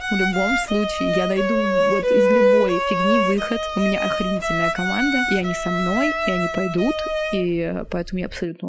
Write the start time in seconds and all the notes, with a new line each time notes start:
0.00 F#5
0.32 F5
0.67 D#5
1.36 C#5
2.02 B4
2.68 C#5
3.37 D#5
4.41 E5
4.75 F#5
5.43 E5
6.77 D#5